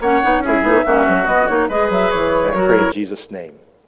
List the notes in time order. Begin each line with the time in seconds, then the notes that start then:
0.00 A#3 C#4 C#5 F#5
0.22 B3 D#4
0.39 C#4 E4 G#4 E5
0.62 B3 D#4
0.85 A#3 C#4 F#4
1.07 F#3
1.25 B3 D#5
1.46 A#3 D#4 C#5
1.68 G#3 G#4 B4 D#5
1.89 F#3 E5
2.10 E3 C#5
2.54 F#3 F#4 A#4
2.73 E4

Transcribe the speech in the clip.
for your honor and glory. And I pray in Jesus' name,